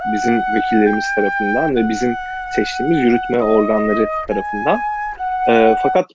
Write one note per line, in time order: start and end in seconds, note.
0.00 0.85 F#5
0.85 1.70 G5
1.74 3.39 F#5
3.39 4.25 D#5
4.29 5.15 G#5
5.17 5.97 F#5